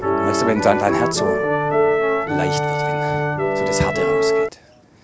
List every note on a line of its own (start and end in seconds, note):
0.00 0.56 G3
0.00 0.56 C#4
0.00 0.57 E4
0.00 0.55 A4
0.55 0.84 F#3
0.55 0.86 D4
0.55 0.84 F#4
0.55 0.83 B4
0.84 1.14 E3
0.84 1.14 E4
0.84 1.12 G4
0.84 1.12 C#5
1.12 1.42 F#3
1.12 1.42 A3
1.12 3.36 A4
1.12 1.70 D5
1.42 1.70 D3
1.42 1.99 D4
1.70 2.26 A3
1.70 2.27 E5
1.99 2.27 C#4
2.26 3.36 D3
2.26 3.93 D4
2.26 3.38 F#5
3.36 3.92 G3
3.36 3.94 B4
3.36 4.49 E5
3.93 4.49 A3
3.93 4.49 C#4
3.93 4.49 A4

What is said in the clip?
Merkst du, wenn dein, dein Herz so leicht wird, wenn so das Harte rausgeht.